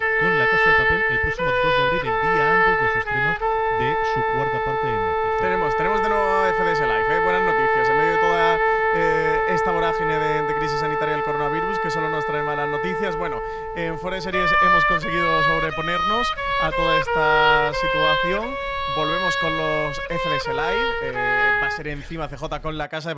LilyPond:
\new Staff \with { instrumentName = "oboe" } { \time 4/4 \tempo 4 = 88 a'2 b'4 a'4~ | a'8 gis'8 a'2.~ | a'1~ | a'1~ |
a'1~ | a'4 d''4 cis''4 dis''4 | cis''8 c''8 ais'4 c''4 cis''4~ | cis''4. c''8 ais'4 gis'4 | }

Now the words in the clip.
con La Casa de Papel el próximo 2 de abril, el día antes de su estreno de su cuarta parte de Netflix. Tenemos, tenemos de nuevo FDS Live, ¿eh? buenas noticias. En medio de toda eh, esta vorágine de, crisis sanitaria del coronavirus, que solo nos trae malas noticias, bueno, en Fuera de Series hemos conseguido sobreponernos a toda esta situación. Volvemos con los FDS Live, eh, va a ser encima CJ con La Casa de